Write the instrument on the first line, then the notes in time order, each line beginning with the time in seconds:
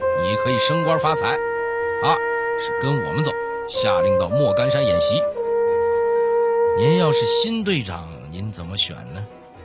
horn
0.00 C5
1.04 A#4
3.74 C5
4.30 D5
5.35 A#4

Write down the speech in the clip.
你可以升官发财；二是跟我们走，下令到莫干山演习。您要是新队长，您怎么选呢？